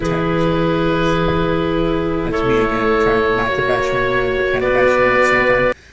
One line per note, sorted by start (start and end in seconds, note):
0.00 2.31 E3
0.00 3.44 E4
0.00 2.30 G#4
0.00 2.31 B4
2.30 3.45 A3
2.30 3.45 A4
2.30 4.60 C#5
3.45 4.60 A#3
3.45 5.72 F#4
3.45 4.61 C#5
4.60 5.72 B3
4.60 5.72 B4
4.60 5.72 D5